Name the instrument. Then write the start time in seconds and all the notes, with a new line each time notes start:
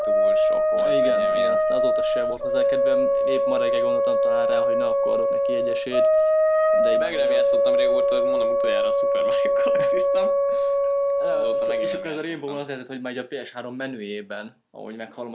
horn
0.00 D#5
2.39 C#5
5.90 D#5
7.11 C#5